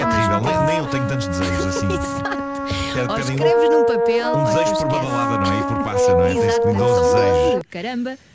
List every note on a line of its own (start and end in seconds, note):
0.00 0.41 E4
0.46 0.83 D#4
0.83 3.36 C#4
3.39 4.22 A#3
4.22 5.06 D#4
5.06 5.90 C#4
5.90 6.32 B3
6.32 6.75 A#3
6.77 7.61 B3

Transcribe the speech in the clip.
É ao terrível, mesmo nem, tempo. nem eu tenho tantos desejos assim. Pede- Ou pedem um- escreves num papel. um desejo então por esquece. badalada, não é? E por passa, não é? Tens Exato, portanto, 12 são desejos. 12, caramba.